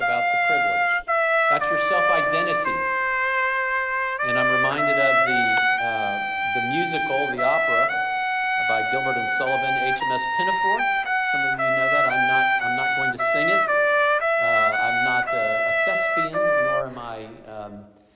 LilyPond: \new Staff \with { instrumentName = "trumpet" } { \time 4/4 \tempo 4 = 114 f''2 e''4 d''4~ | d''4 c''2. | d''4 e''4 fis''4 g''4~ | g''2 e''4 fis''4~ |
fis''2 g''4 ais''4~ | ais''8 g''8 fis''4 e''4 g''4 | fis''4 e''4 d''4 e''4 | fis''4 e''2 d''4 | }